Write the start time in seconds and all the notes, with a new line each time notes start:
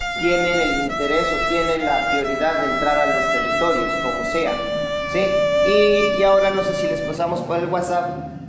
0.00 F5
0.89 E5
1.79 F5
2.23 E5
4.46 D5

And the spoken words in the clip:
tienen el interés o tienen la prioridad de entrar a los territorios, como sea. ¿sí? Y, y ahora no sé si les pasamos por el WhatsApp,